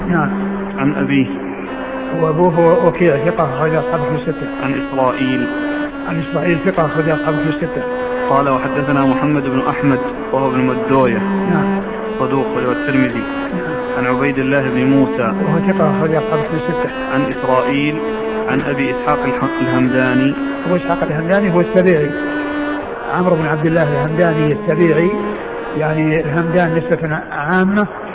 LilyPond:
\new Staff \with { instrumentName = "cello" } { \time 4/4 \tempo 4 = 71 g2 c'4 b8 a8 | b4 cis'4 d'4 cis'4 | d'4 b4 c'4 b4 | a4 g4 a4 d'8 cis'8 |
b4 a4 g4 a8 b8 | c'8 b8 a4 b4 e'8 d'8 | cis'4 a4 d'4 ais4 | b8 a8 gis4 ais4 b4 | }